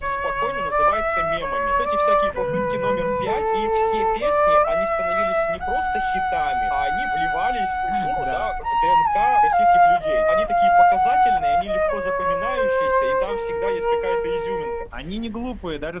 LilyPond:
\new Staff \with { instrumentName = "flute" } { \time 4/4 \tempo 4 = 129 cis''4. d''8 e''4 cis''4 | d''4 b'2 a'4~ | a'4 d''4 e''2 | fis''1~ |
fis''2~ fis''8 ais''4 gis''8~ | gis''8 f''4 dis''4 f''4 fis''8~ | fis''8 f''8 dis''8 cis''4. c''4~ | c''8 ais'2.~ ais'8 | }